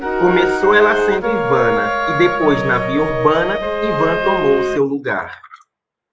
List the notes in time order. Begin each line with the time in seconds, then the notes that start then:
0.00 D#4 F#4 A#4 F#5
0.60 G#4 C5
1.21 A#3 A#4 C#5 F5
1.81 G#3
2.40 F#3 D#5
3.00 D#3
3.60 G#3 G#4 C5
4.21 F#4